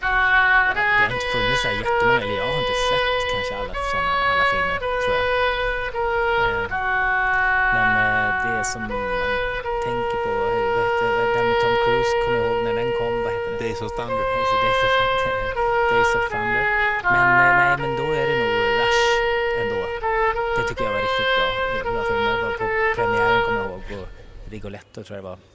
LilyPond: \new Staff \with { instrumentName = "oboe" } { \time 4/4 \tempo 4 = 81 fis'4 gis'8 b'4 ais'8 b'4~ | b'4 cis''4. b'4. | ais'4 fis'2. | b'4 ais'2.~ |
ais'2. c''4~ | c''4 ais'4 gis'4 f'4 | ais'2. a'8 ais'8 | c''4. ais'4 a'8 ais'4 | }